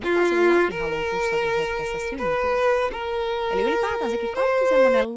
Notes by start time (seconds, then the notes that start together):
0.03 F4
0.70 A#4
2.18 B4
2.92 A#4
4.34 C5